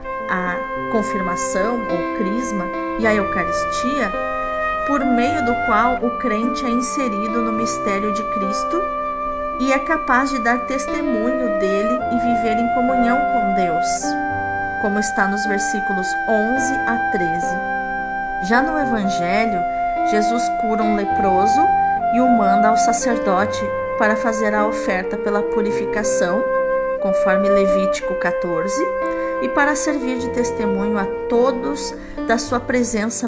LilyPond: \new Staff \with { instrumentName = "flute" } { \time 4/4 \tempo 4 = 60 c''2. d''4 | dis''4 f''4 d''2~ | d''2. dis''4 | f''2 g''2~ |
g''2. f''4~ | f''4 g''4 f''4 c''4~ | c''4 ais'4 c''4 d''4 | c''2 ais'2 | }